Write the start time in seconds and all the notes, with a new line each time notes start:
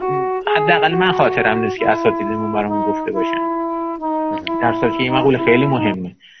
0.00 F#4
0.44 G#4
0.87 F#4
1.76 E4
2.66 D#4
3.10 E4
3.98 D#4
4.42 E4
5.06 D#4
5.33 E4
5.74 D#4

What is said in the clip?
حداقل من خاطرم نیست که اساتیدمون برامون گفته باشن. در صورتی که این مقوله خیلی مهمه.